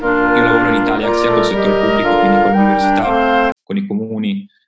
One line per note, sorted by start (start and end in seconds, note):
0.00 1.01 A#2
0.00 1.03 D4
0.00 1.00 F4
0.00 1.01 A#4
1.00 1.26 A#3
1.00 1.52 F4
1.00 3.02 A#4
1.00 1.51 D5
1.26 1.50 A3
1.50 2.01 G3
1.50 2.01 G4
1.50 2.04 D#5
2.01 2.51 D3
2.01 2.51 F4
2.01 2.53 F5
2.53 3.05 G3
2.53 2.79 D#4
2.53 3.01 G5
2.79 3.04 D4
3.01 3.52 A3
3.01 3.52 C4
3.01 3.52 C5
3.01 3.51 F5